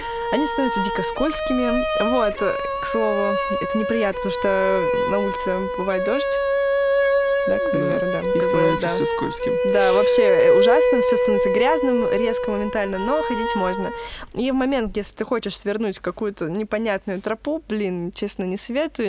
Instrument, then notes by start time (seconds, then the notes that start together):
violin
0.00 A#4
1.16 D#5
2.35 C#5
4.12 B4
5.89 C#5
8.21 B4
8.82 A#4
9.39 B4
12.92 A#4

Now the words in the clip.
Они становятся дико скользкими. Вот, к слову, это неприятно, потому что на улице бывает дождь. Да, к примеру, да. ну, и как бы, становится да. все скользким. Да, вообще э, ужасно, все становится грязным резко, моментально, но ходить можно. И в момент, если ты хочешь свернуть в какую-то непонятную тропу, блин, честно, не советую.